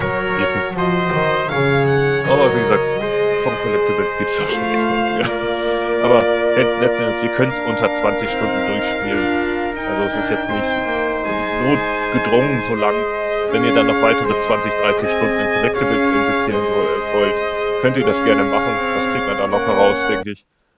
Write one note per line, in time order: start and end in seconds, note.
0.00 0.73 F#3
0.00 1.49 F#4
0.00 0.73 A#4
0.00 0.75 C#5
0.73 1.11 F3
0.73 1.50 C5
0.73 1.48 D#5
1.12 1.50 D#3
1.48 2.25 C#3
1.48 2.25 G#4
1.48 3.00 C#5
1.48 1.85 F5
1.86 2.23 F#5
2.23 2.99 F#3
2.23 3.00 A#4
2.23 4.48 D#5
2.99 4.49 G#3
2.99 4.50 G#4
2.99 5.26 C5
4.51 5.24 A3
4.51 7.50 F4
4.51 5.25 F5
5.24 8.24 A#3
5.24 10.48 A#4
5.24 7.50 D5
7.50 8.25 D4
7.50 9.75 F5
8.26 9.01 C4
8.26 9.03 D#4
9.03 9.74 D4
9.03 9.73 F4
9.73 12.73 D#4
9.73 10.11 D#4
9.73 11.23 G5
10.11 10.49 D4
10.48 10.85 C4
10.48 13.48 C5
10.85 11.22 A#3
11.23 13.48 G#3
11.23 12.73 G#5
12.77 19.49 G#4
12.77 13.51 D#5
13.48 14.23 C#4
13.48 14.24 C#5
13.48 14.26 F5
14.24 14.99 G#3
14.24 14.99 C5
14.24 15.03 D#5
15.00 15.75 C4
15.00 15.73 D#5
15.00 15.74 G#5
15.73 16.50 C#4
15.73 16.48 C#5
15.73 16.49 F5
16.50 18.00 G#3
16.50 18.01 C5
16.50 17.98 D#5
17.98 20.23 C#5
17.98 19.48 F5
18.04 18.74 C#4
18.74 19.48 C4
19.48 20.23 A#3
19.48 20.23 C#4
19.48 20.23 F#5